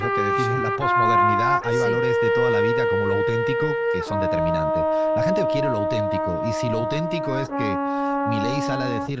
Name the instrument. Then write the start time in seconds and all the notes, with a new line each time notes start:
trombone
0.00 G4
0.81 F4
1.62 A#4
4.06 D#4
7.48 C#4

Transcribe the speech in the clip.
lo que decimos Sí. la posmodernidad hay Sí. valores de toda la vida como lo auténtico que son determinantes. La gente quiere lo auténtico y si lo auténtico es que mi ley sale a decir